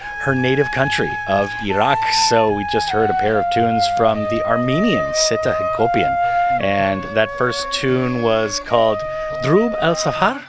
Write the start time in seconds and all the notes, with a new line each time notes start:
0.00 G#5
1.68 A5
2.49 G#5
2.88 F#5
3.32 F5
4.13 D#5
5.78 F5
6.59 C#5
8.67 D#5